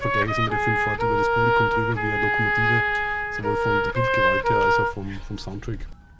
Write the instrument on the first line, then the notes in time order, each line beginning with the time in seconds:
oboe
0.00 C#5
0.27 D#5
0.49 G#4
0.98 A#4
1.95 G#4
3.43 A#4
3.94 C5
4.44 A#4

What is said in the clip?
Vergleich ist immer, der Film fährt über das Publikum drüber wie eine Lokomotive, sowohl von der Bildgewalt her als auch vom, vom Soundtrack.